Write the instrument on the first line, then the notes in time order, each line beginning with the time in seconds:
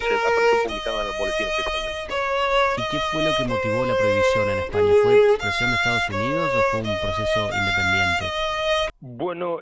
violin
0.00 A#4
0.68 D#5
2.09 C#5
2.77 D#5
3.47 C5
4.72 G#4
5.39 F5
6.11 C#5
6.84 D#5
7.51 F5
8.20 D#5